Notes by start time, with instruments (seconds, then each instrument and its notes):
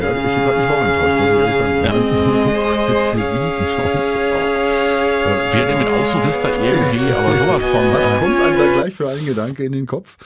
0.00 cello C#3, viola C#4, violin G#4 F5
1.88 cello G#3, viola C4, violin D#5
2.52 viola G#4, violin C5
3.15 cello C#4, violin C#5 F5
5.69 cello G#3
6.32 cello B3
6.94 cello A#3, viola F#4, violin F#5
7.58 cello B3, violin D#5 G#5
8.20 cello C#4, viola F4, violin C#5
8.53 violin B4